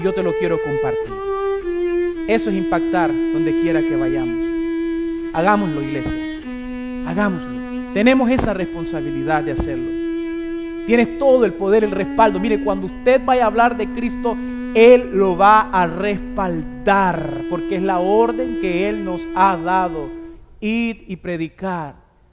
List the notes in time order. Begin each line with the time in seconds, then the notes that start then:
0.00 A4
1.08 G4
1.62 F4
2.15 E4
5.34 D#4
6.43 B3
8.58 E4
11.79 C#4
12.85 B3
17.13 E4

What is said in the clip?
yo te lo quiero compartir. Eso es impactar donde quiera que vayamos. Hagámoslo, iglesia. Hagámoslo. Tenemos esa responsabilidad de hacerlo. Tienes todo el poder, el respaldo. Mire, cuando usted vaya a hablar de Cristo, Él lo va a respaldar, porque es la orden que Él nos ha dado. Ir y predicar,